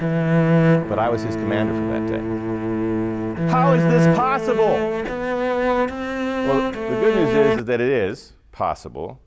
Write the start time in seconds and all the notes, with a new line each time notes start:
0.00 E3
0.82 A2
3.36 E3
4.19 A3
5.08 B3
5.88 C4
6.74 A3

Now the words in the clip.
but I was his commander for that day. How is this possible? Well, the good news is, is that it is possible.